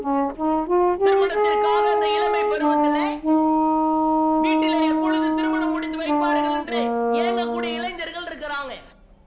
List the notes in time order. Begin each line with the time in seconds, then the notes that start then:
0.00 C#4
0.35 D#4
0.66 F4
0.97 G4
1.30 G#4
2.56 D4
3.19 D#4
6.02 D4
6.64 A#3